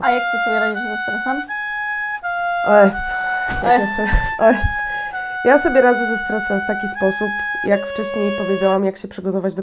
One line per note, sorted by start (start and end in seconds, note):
0.02 0.73 F5
0.73 1.46 F#5
1.47 2.20 G#5
2.22 2.91 F5
2.91 3.64 F#5
3.66 4.39 A5
4.39 5.12 G#5
5.12 6.94 F#5
6.94 7.68 G#5
7.69 8.79 C#5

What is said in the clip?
A jak ty sobie radzisz ze stresem? O Jezu, O Jezu. Jezu. Ja sobie radzę ze stresem w taki sposób, jak wcześniej powiedziałam, jak się przygotować do